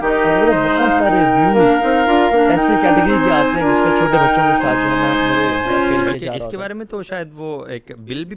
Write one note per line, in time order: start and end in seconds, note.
0.00 0.51 D#3
0.00 1.55 D#4
0.00 0.50 G4
0.00 0.76 D#5
0.50 1.03 G#3
0.50 1.02 C5
0.76 1.02 F5
1.03 1.53 D#4
1.03 3.07 A#4
1.03 1.54 G5
1.53 1.79 A#3
1.53 1.80 D4
1.53 2.55 F5
1.80 2.06 C4
1.80 2.05 D#4
2.06 2.30 D4
2.06 2.31 F4
2.30 2.54 A#3
2.30 2.58 D4
2.54 2.80 D#4
2.54 3.60 D#4
2.54 3.07 G5
2.84 3.08 D4
3.07 3.59 C4
3.07 3.58 C5
3.07 4.12 G#5
3.59 4.08 D4
3.59 4.09 F4
3.59 4.59 A#4
4.08 4.60 D#4
4.08 5.63 D#4
4.08 4.60 G5
4.59 5.63 G#3
4.59 6.13 C5
4.59 6.14 G#5
5.63 6.15 C#4
5.63 6.15 F4